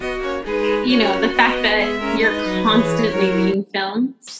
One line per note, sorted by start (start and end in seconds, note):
0.00 0.18 B3
0.00 0.20 B3
0.00 0.43 F#4
0.00 0.22 D#5
0.18 0.41 A#3
0.18 0.43 C#4
0.18 0.45 C#5
0.45 0.89 G#3
0.45 0.89 D#4
0.45 0.86 G#4
0.45 0.89 B4
0.86 1.33 A#3
0.86 1.35 C#4
0.86 1.75 F#4
0.86 1.33 C#5
1.33 1.77 B3
1.33 2.00 B3
1.33 1.78 D#5
1.77 2.45 G#3
1.77 1.99 G#4
1.77 2.19 E5
1.99 2.22 C#4
1.99 2.22 A#4
2.19 2.66 D#4
2.19 3.09 B4
2.19 2.64 D#5
2.45 2.67 F#3
2.66 3.12 E3
2.66 3.10 G#4
2.66 3.54 C#5
3.09 3.54 F#3
3.09 3.32 F#4
3.09 3.54 A#4
3.32 3.54 E4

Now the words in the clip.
you know the fact that you're constantly being filmed